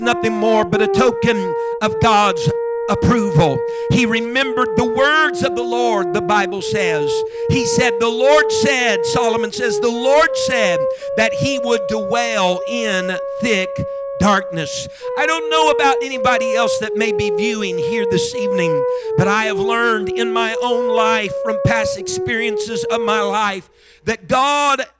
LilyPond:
\new Staff \with { instrumentName = "horn" } { \time 4/4 \tempo 4 = 82 f'4 g'8 ais'4 a'8 ais'4~ | ais'2 a'4 f'4~ | f'4 a'4 ais'4 a'4 | ais'4 gis'8 ais'8 c''4 cis''4~ |
cis''1~ | cis''8 b'8 ais'4 c''4 gis'4 | ais'4 b'4 a'8 g'8 fis'4 | b'4 cis''4 fis'8 gis'8 ais'4 | }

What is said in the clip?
nothing more but a token of God's approval. He remembered the words of the Lord, the Bible says. He said, The Lord said, Solomon says, the Lord said that he would dwell in thick darkness. I don't know about anybody else that may be viewing here this evening, but I have learned in my own life from past experiences of my life that God